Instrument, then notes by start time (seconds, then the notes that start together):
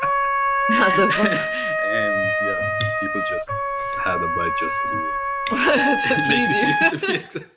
trumpet
0.00 C#5
1.12 D#5
3.47 C#5
5.75 G#5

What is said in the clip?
That's so funny. and yeah, people just had a bite just to to please you.